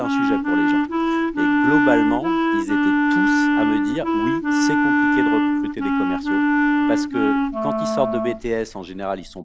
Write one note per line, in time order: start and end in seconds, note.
0.00 0.42 C#4
0.42 0.86 D4
0.88 1.32 E4
1.33 2.20 D4
2.20 2.64 E4
2.65 3.98 D4
4.02 4.41 E4
4.41 5.73 D4
5.76 6.20 C#4
6.22 7.09 D4
7.09 7.50 C#4
7.50 8.39 A3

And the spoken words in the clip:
un sujet pour les gens. Et globalement, ils étaient tous à me dire oui, c'est compliqué de recruter des commerciaux parce que quand ils sortent de BTS, en général, ils ne sont